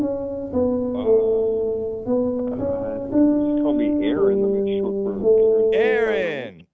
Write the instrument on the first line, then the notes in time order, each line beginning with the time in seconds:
tuba
0.00 C#4
0.53 B3
1.03 A3
2.06 B3
2.58 C#4
3.11 D4
4.15 G3
5.21 A3